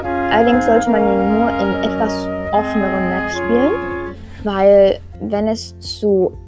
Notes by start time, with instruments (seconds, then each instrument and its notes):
0.00 bassoon C#4, clarinet F4, oboe G#4, flute F5
0.44 bassoon C4, clarinet D#4
0.83 bassoon A#3, clarinet C#4, oboe A#4
1.27 bassoon G#3
1.68 bassoon F#3, flute D#5
2.51 bassoon G#3, clarinet C4, oboe G#4
3.31 bassoon C#3, clarinet F4, flute C#5